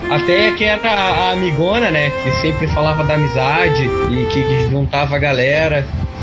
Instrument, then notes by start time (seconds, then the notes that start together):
violin
0.02 F4
0.58 A#4
1.76 C5
2.67 A#4
3.55 A4
3.83 G4
4.14 A4